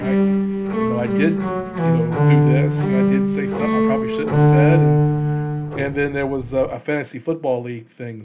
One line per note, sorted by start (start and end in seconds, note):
0.00 0.71 G3
0.72 1.06 A3
1.06 1.42 G3
1.42 1.78 F#3
1.78 2.14 E3
2.15 2.81 D3
2.81 3.53 G3
3.57 4.29 A3
4.30 5.73 D3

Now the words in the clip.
I, you know, I did, you know, do this, and I did say something I probably shouldn't have said, and." And then there was a, a fantasy football league thing.